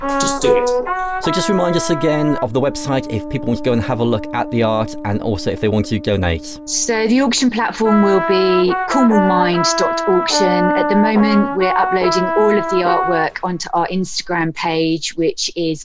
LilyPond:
\new Staff \with { instrumentName = "trombone" } { \time 4/4 \tempo 4 = 145 cis'4 b4 fis'4 e'4~ | e'2 d'2~ | d'1~ | d'1~ |
d'2. e'4~ | e'4 fis'8 e'8 d'4 e'4~ | e'4 d'2 cis'4 | fis'4 e'2 fis'4 | }